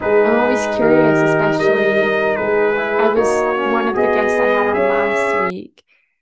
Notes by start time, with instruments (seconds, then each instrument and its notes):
0.00 tuba G#3, trombone D#4, horn G#4, trumpet B4
0.80 tuba D#3, horn G4, trumpet A#4
1.58 tuba G3, horn A#4, trumpet D#5
2.36 tuba G#3, horn G#4, trumpet B4
2.77 trombone E4
3.15 tuba A#3, trombone D#4, horn F#4, trumpet C#5
3.55 trombone C#4
3.93 tuba B3, trombone G#4, trumpet D#5
4.35 horn B4
4.73 tuba C#4, horn C#5, trumpet E5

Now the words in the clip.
I'm always curious especially I was one of the guests I had on last week